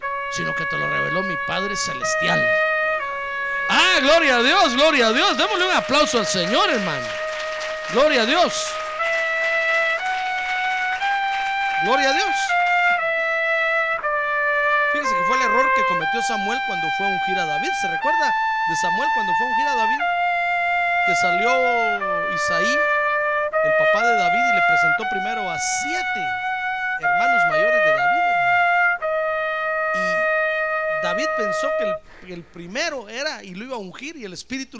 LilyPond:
\new Staff \with { instrumentName = "trumpet" } { \time 4/4 \tempo 4 = 60 cis''2 dis''4 cis''4~ | cis''4 dis''2.~ | dis''4 e''4 fis''4 g''4~ | g''8 f''8 e''4 d''4 c''4 |
g''2 a''2 | f''2 d''4. dis''8 | f''4 fis''2 f''8 dis''8 | f''4 dis''2. | }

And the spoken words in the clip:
sino que te lo reveló mi Padre Celestial. Ah, gloria a Dios, gloria a Dios. Démosle un aplauso al Señor, hermano. Gloria a Dios. Gloria a Dios. Fíjese que fue el error que cometió Samuel cuando fue a ungir a David. ¿Se recuerda de Samuel cuando fue a ungir a David? Que salió Isaí, el papá de David, y le presentó primero a siete hermanos mayores de David, hermano. Y David pensó que el, el, primero era y lo iba a ungir y el espíritu